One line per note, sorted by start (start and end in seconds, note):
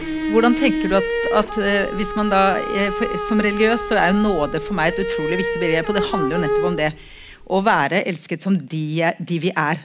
0.00 0.93 D#4
0.93 1.42 A#4
1.48 4.87 G#4
4.87 5.84 A#4
5.84 6.08 G#4
6.10 6.32 G4
6.32 6.81 G#4